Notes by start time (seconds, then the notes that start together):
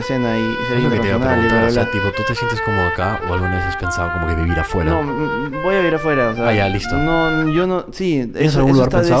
0.00 B4
1.27 A4
1.74 B4
2.13 C5
2.35 A#4
2.55 A4
2.99 G4
3.20 A4
3.30 A#4
3.40 G4
3.82 F4
4.47 G4
4.68 A4
5.06 A#4
5.52 C5
5.94 D5
6.35 G5
6.83 F5
7.45 D#5